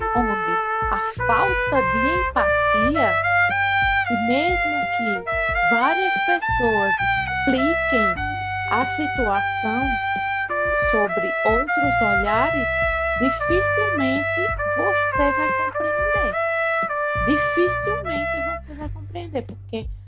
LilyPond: \new Staff \with { instrumentName = "trumpet" } { \time 4/4 \tempo 4 = 103 a'2 b'4 c''4 | d''4 e''8 f''8 g''4 f''4~ | f''4 e''8 f''8 g''4 a''4 | g''8 fis''8 e''4 fis''2 |
g''2 d''4 e''4 | f''4 e''2 d''4 | e''4 d''4 c''4 d''4 | e''4 d''2 e''4 | }